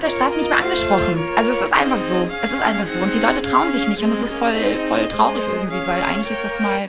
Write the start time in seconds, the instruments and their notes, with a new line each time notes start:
0.00 cello A#3, viola F4, violin A#4 C#5
0.31 violin D#5
0.59 cello A3, violin C5 F5
1.15 cello A#3, violin A#4 C#5
1.71 cello C4, viola D#4, violin G#4 D#5
2.28 cello C#4, viola C#4, violin F5
2.85 cello C4, viola D#4, violin F#5
3.41 viola C#4, cello C#4, violin F5
3.98 cello G#3, viola C4, violin D#5
4.28 cello A#3, viola C#4
4.52 cello C4, viola D#4
5.09 cello G#3, viola G#4, violin C5
5.68 cello C#4, violin C#5 F5
6.24 cello A#3, viola A#4, violin G5